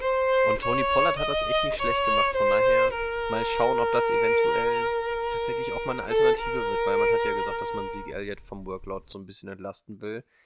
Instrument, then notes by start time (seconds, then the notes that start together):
violin
0.00 C5
0.61 C#5
1.16 D#5
1.79 C#5
2.33 C5
2.90 A#4
6.09 A4
6.37 A#4